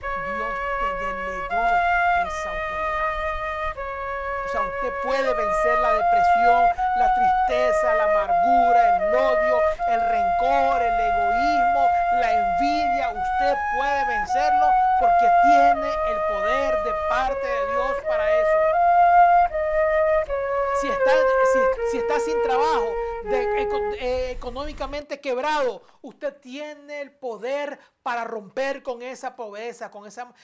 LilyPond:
\new Staff \with { instrumentName = "flute" } { \time 4/4 \tempo 4 = 80 cis''2 f''4 dis''4~ | dis''4 cis''2 dis''4 | f''4 fis''4 dis''4 f''4 | dis''4 f''2.~ |
f''4. fis''8 gis''4 fis''4 | f''4 dis''2 cis''4 | dis''4 f''4 dis''4 cis''4 | c''4 ais'2 gis'4 | }